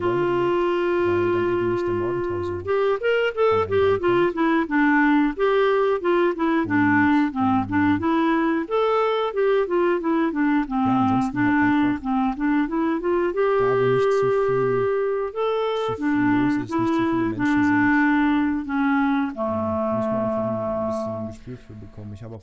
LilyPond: \new Staff \with { instrumentName = "clarinet" } { \time 4/4 \tempo 4 = 90 f'1 | g'8 ais'8 a'8 g'8 f'8 e'8 d'4 | g'4 f'8 e'8 d'4 c'8 d'8 | e'4 a'4 g'8 f'8 e'8 d'8 |
c'4 d'4 c'8 d'8 e'8 f'8 | g'2. a'4 | d'4 e'4 d'2 | cis'4 a2. | }